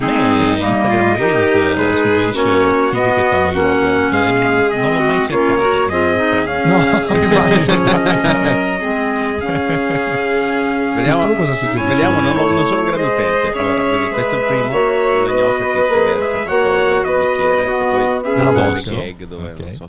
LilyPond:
<<
  \new Staff \with { instrumentName = "trumpet" } { \time 4/4 \tempo 4 = 102 gis'4 dis''2 b'4 | cis''4 dis''4 fis''4 f''4 | dis''4 cis''4 dis''4 f''4 | dis''4 cis''8 dis''2~ dis''8 |
f''2. e''4 | gis''4 cis''4 dis''4 e''4~ | e''2 dis''4. e''8 | fis''4 dis''2 e''8 fis''8 | }
  \new Staff \with { instrumentName = "violin" } { \time 4/4 dis'4. f'8 g'4 gis'4 | fis'2. gis'4~ | gis'8 fis'8 f'8 ais'8 gis'2~ | gis'2 ais'4 gis'4~ |
gis'1 | cis''2 c''4 cis''4 | b'4 cis''4 b'2 | cis''4 b'4 fis'4 gis'4 | }
  \new Staff \with { instrumentName = "clarinet" } { \time 4/4 c'4 ais4 dis'2 | cis'4 b4 cis'2 | c'4 cis'8 fis'8 f'8 dis'8 cis'4 | c'4 cis'2 c'4 |
cis'2.~ cis'8. dis'16 | e'2 gis'2~ | gis'4 fis'2 gis'4 | fis'2 b4 cis'4 | }
  \new Staff \with { instrumentName = "bassoon" } { \time 4/4 gis4 g4 dis4 gis4 | ais4 b4 ais4 gis4~ | gis4 ais4 c'4 cis'4 | gis8 fis8 f4 fis4 gis4 |
cis1 | cis'4 a4 gis4 cis'4 | gis4 ais4 b4 ais8 gis8 | ais4 b2. | }
>>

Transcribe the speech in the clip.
me Instagram Reels eh, suggerisce fighe che fanno yoga. Eh, mm, Non l'ho mai cercato, eh, strano. No, immagino, infatti. dai. Vediamo, cosa suggerisce, Vediamo, non, lo- non sono un grande utente. Allora, vedi, questo è il primo, una gnocca che si versa qualcosa in un bicchiere e poi Della vodka. gag dove, Ok. non so,